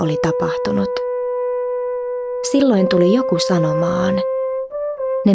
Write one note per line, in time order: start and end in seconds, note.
0.00 2.75 B4
2.75 4.69 C5
4.70 4.97 D5
4.97 5.25 C5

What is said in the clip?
oli tapahtunut. Silloin tuli joku sanomaan, ne